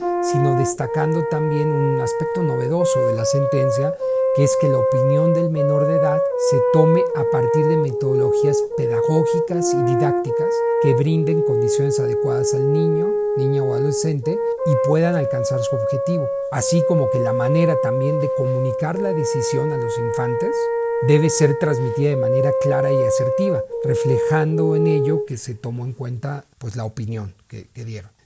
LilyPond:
\new Staff \with { instrumentName = "horn" } { \time 4/4 \tempo 4 = 76 f'4 ais'2~ ais'8 c''8 | cis''4 c''2 cis''4 | b'4 ais'4 gis'4 ais'4 | f'4 ais'4 gis'2~ |
gis'2 ais'8 c''8 cis''4~ | cis''4 c''2. | ais'1 | c''2 ais'4 gis'4 | }